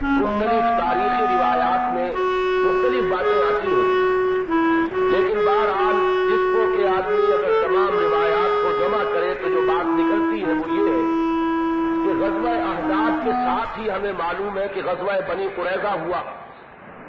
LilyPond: \new Staff \with { instrumentName = "clarinet" } { \time 4/4 \tempo 4 = 141 cis'8 gis8 ais4 b2~ | b4 fis'2~ fis'8 gis'8~ | gis'8 fis'2 e'4 fis'8~ | fis'8 gis'4 fis'2~ fis'8~ |
fis'8 gis'4 a'8 fis'8 gis'4.~ | gis'2 fis'4 e'4~ | e'8 dis'8 e'2.~ | e'2 dis'4 b4 | }